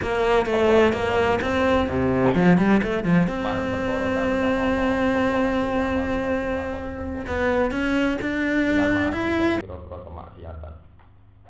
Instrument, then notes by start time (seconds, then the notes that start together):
cello
0.02 A#3
0.46 A3
0.92 A#3
1.41 C4
1.89 C3
2.34 F3
2.57 G3
2.83 A3
3.03 F3
3.27 C4
7.26 B3
7.71 C#4
8.21 D4
9.12 E4